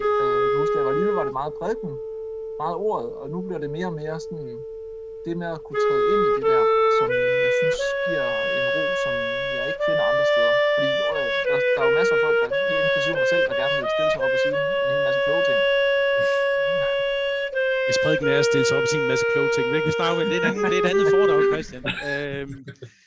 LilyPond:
\new Staff \with { instrumentName = "clarinet" } { \time 4/4 \tempo 4 = 89 gis'2 a'2~ | a'1~ | a'8 gis'4 a'4 b'4 cis''8~ | cis''2~ cis''8 d''4.~ |
d''8 cis''8 b'8 ais'4 cis''4 c''8 | cis''8 dis''8 c''8 cis''2~ cis''8~ | cis''2 c''4 ais'4~ | ais'2~ ais'8 gis'8 g'4 | }